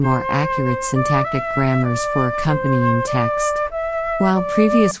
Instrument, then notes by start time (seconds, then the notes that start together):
flute
0.02 C5
0.94 D5
1.24 E5
1.84 D5
2.48 C5
3.06 D5
3.71 E5
4.34 D5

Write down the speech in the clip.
more accurate syntactic grammars for accompanying text. While previous